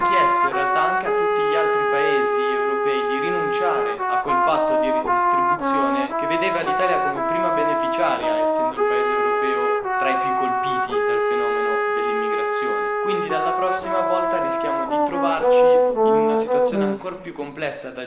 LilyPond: \new Staff \with { instrumentName = "trombone" } { \time 4/4 \tempo 4 = 113 f'4 fis'4 gis'2~ | gis'2.~ gis'8 fis'8 | f'8 dis'4 f'4 cis'4 e'8~ | e'8 fis'4 e'2 dis'8~ |
dis'8 gis'2 fis'4.~ | fis'8 gis'2.~ gis'8~ | gis'4 fis'4 e'2 | d'8 cis'8 b4 a4 b8 g8 | }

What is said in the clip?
chiesto in realtà anche a tutti gli altri paesi europei di rinunciare a quel patto di ridistribuzione che vedeva l'Italia come prima beneficiaria, essendo il paese europeo tra i più colpiti dal fenomeno dell'immigrazione. Quindi dalla prossima volta rischiamo di trovarci in una situazione ancora più complessa da